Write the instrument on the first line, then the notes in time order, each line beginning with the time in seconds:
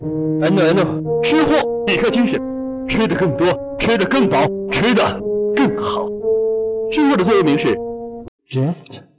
tuba
0.01 D#3
1.04 A#3
2.07 C4
3.11 C#4
4.12 G3
5.19 G#3
6.20 A3
7.22 A#3